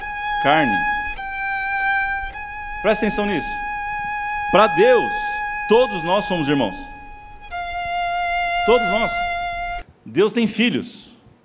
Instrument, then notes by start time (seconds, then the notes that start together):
violin
0.00 G#5
1.16 G5
2.33 G#5
7.50 F5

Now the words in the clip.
carne. Presta atenção nisso. Para Deus, Todos nós somos irmãos. Todos nós. Deus tem filhos.